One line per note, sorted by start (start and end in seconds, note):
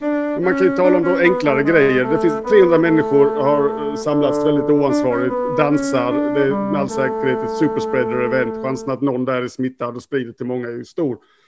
0.00 0.41 D4
0.41 0.82 C#4
0.82 1.01 D4
1.01 1.22 C#4
1.22 1.43 B3
1.44 1.63 A3
1.63 2.01 G#3
2.01 2.42 A3
2.43 2.83 B3
2.83 4.04 A3
4.06 4.86 D3
4.86 5.06 D4
5.08 5.27 C#4
5.27 5.68 B3
5.68 6.08 C#4
6.08 6.48 D4
6.48 6.88 G3
6.88 8.90 A3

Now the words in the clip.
Men man kan ju tala om då enklare grejer. Det finns 300 människor har eh, samlats väldigt oansvarigt, dansar. Det är med all säkerhet ett superspreader-event. Chansen att någon där är smittad och sprider till många är stor.